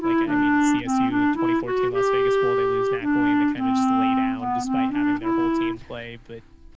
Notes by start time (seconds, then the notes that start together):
0.00 E4
0.26 D4
0.83 C4
1.09 D4
1.34 E4
1.64 F#4
1.92 G4
3.00 D4
3.55 C4
4.37 B3
4.64 C4
4.90 D4
5.20 E4